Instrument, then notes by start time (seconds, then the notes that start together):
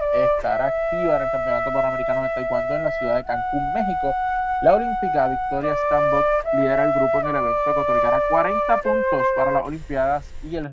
flute
0.00 D5
0.47 E5
3.22 F#5
5.62 D5
6.44 E5
7.23 D5
8.84 C5